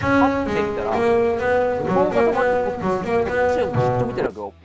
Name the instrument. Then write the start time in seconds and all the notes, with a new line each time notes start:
double bass
0.01 C#4
0.46 G#3
0.94 A#3
1.39 B3
1.88 F#3
2.12 A#3
2.33 B3
2.81 F#3
3.03 A#3
3.28 B3
3.74 B2